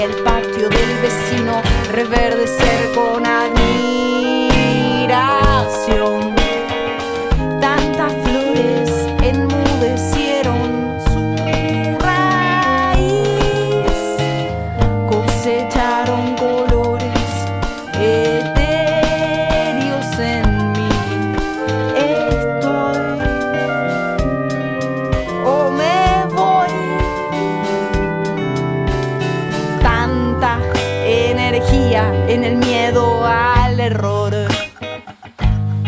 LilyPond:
<<
  \new Staff \with { instrumentName = "trumpet" } { \time 4/4 \tempo 4 = 57 d''2 dis''4 f''4 | g''4 gis''4 g''4 gis''4~ | gis''4 g''2.~ | g''4 f''2.~ |
f''4 g''2.~ | g''4 f''4 g''8 f''8 dis''4 | d''4 c''4 b'4 a'4~ | a'4 g'2. | }
  \new Staff \with { instrumentName = "horn" } { \time 4/4 b'2 c''4 ais'4~ | ais'4 c''4 ais'4 gis'4 | ais'1 | c''2 ais'2~ |
ais'1~ | ais'8 c''8 d''2~ d''8 c''8 | a'2 g'2 | fis'4 d'2. | }
  \new Staff \with { instrumentName = "trombone" } { \time 4/4 g'2. f'4 | dis'8 d'8 dis'4 cis'4 dis'4 | ais4 dis'2.~ | dis'2 d'2~ |
d'4 dis'2~ dis'8 f'8 | g'8 a'8 ais'8 gis'8 g'2 | f'4 dis'8 d'4. e'4 | d'8 c'8 b2. | }
  \new Staff \with { instrumentName = "tuba" } { \time 4/4 g2 c'4 d'4 | dis'4 gis4 ais4 c'4 | d'4 dis'4 dis4 dis'8 d'8 | c'8 ais8 gis4 ais2~ |
ais4 dis2. | dis'4 ais4 b4 c'4 | f4 fis4 g4 c4 | d4 g,2. | }
>>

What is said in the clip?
el patio del vecino reverdecer con admiración. Tantas flores enmudecieron su raíz, cosecharon colores etéreos en mí. Estoy o me voy. Tanta energía en el miedo al error